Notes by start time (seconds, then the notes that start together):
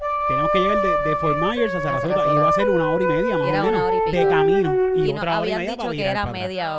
0.00 D5
1.55 C#5
2.09 D5
2.59 B4
3.62 A4
4.14 G4
4.62 F#4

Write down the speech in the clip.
Teníamos que llegar de, de Fort Myers a Sarasota, Sarasota. y iba a ser una hora y media más Y era o una menos hora y pico. de camino y, Y, nos otra hora y media dicho para que era para media